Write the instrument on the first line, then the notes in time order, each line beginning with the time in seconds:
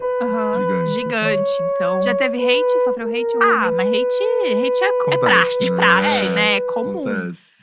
horn
0.00 B4
1.22 C#5
2.37 B4
3.01 A#4
3.60 B4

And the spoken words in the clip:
Aham. Gigante. gigante. Então. Já teve hate? Sofreu hate? ou Ah, não? mas hate, hate é, é Acontece, praxe, de né? praxe, É, né? É comum. Acontece.